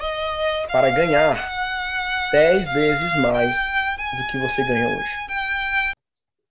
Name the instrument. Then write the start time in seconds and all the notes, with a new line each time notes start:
violin
0.00 D#5
0.68 F5
1.34 F#5
2.65 F5
3.34 G5
3.97 G#5
5.28 G5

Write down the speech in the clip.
para ganhar 10 vezes mais do que você ganha hoje.